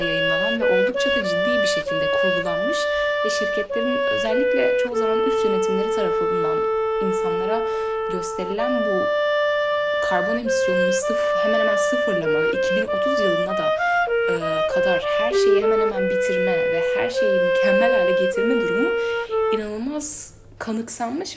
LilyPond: \new Staff \with { instrumentName = "clarinet" } { \time 4/4 \tempo 4 = 98 cis''4 b'8 cis''8 d''4 cis''4 | d''2 cis''4 b'4 | a'1~ | a'2 d''2~ |
d''4 c''4 d''2 | ais'8 c''8 d''4 dis''8 f''8 ais'8 dis''8 | c''8 d''8 g'8 a'8 b'2 | c''2 ais'4. a'8 | }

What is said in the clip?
yayınlanan ve oldukça da ciddi bir şekilde kurgulanmış ve şirketlerin özellikle çoğu zaman üst yönetimleri tarafından insanlara gösterilen bu karbon emisyonunu sıf hemen hemen sıfırlama ve 2030 yılına da e, kadar her şeyi hemen hemen bitirme ve her şeyi mükemmel hale getirme durumu inanılmaz kanıksanmış